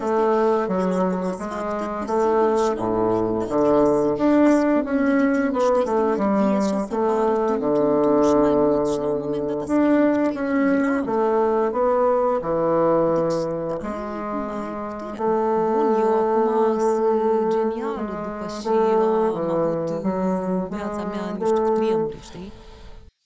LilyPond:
\new Staff \with { instrumentName = "bassoon" } { \time 4/4 \tempo 4 = 87 a4 fis4 gis4 a4 | a,4 d4 d'4 cis'4 | b8 a8 g4 a4 d4~ | d2 d'4 cis'4 |
a4 b4 e2 | gis2 a2~ | a2 gis4 a4 | e4 fis4 gis4 a4 | }